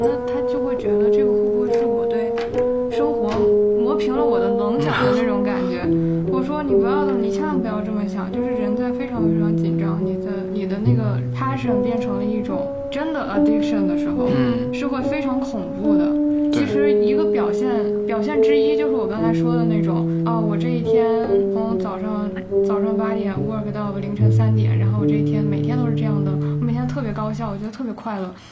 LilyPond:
\new Staff \with { instrumentName = "tuba" } { \time 4/4 \tempo 4 = 72 b4 gis4 ais4 b8 ais8 | gis4 ais4 b4 e8 fis8 | g4 fis4 b4 e4 | fis4 b,4 b4 cis'4 |
d'4 b4 cis'4 d'4 | gis2 a4 e4~ | e4 a8 g8 fis4 g4 | cis4 a,4 d2 | }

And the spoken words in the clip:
那他就会觉得这个会不会是我对生活磨平了我的棱角的那种感觉？我说你不要这么，你千万不要这么想。就是人在非常非常紧张，你的你的那个 passion 变成了一种真的 addiction 的时候，嗯是会非常恐怖的。对其实一个表现表现之一就是我刚才说的那种，哦，我这一天从早上 早上八点 work 到凌晨三点，然后我这一天每天都是这样的，我每天特别高效，我觉得特别快乐，